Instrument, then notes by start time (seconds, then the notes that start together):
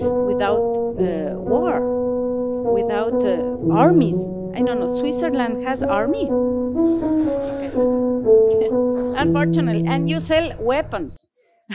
tuba
0.00 B3
0.46 A#3
0.97 F#3
1.46 B3
2.64 A#3
3.10 B3
3.62 E3
4.10 F#3
4.57 B3
5.80 C#4
6.28 B3
6.75 E4
7.01 D#4
7.24 C#4
7.74 B3
8.24 A3
8.70 B3
9.20 E3